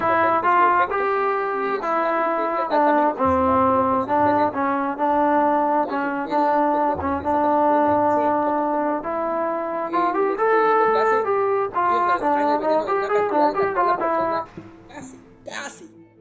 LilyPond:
\new Staff \with { instrumentName = "trombone" } { \time 4/4 \tempo 4 = 133 e'4 f'4 g'2 | e'2 d'4 c'4~ | c'4 d'4 cis'4 d'4~ | d'4 cis'4 d'4. cis'8 |
d'1 | e'2 f'8 g'8 a'4~ | a'4 g'4 f'4 d'4 | dis'8 g'8 gis'8 d'8 g'8 f'8 e'4 | }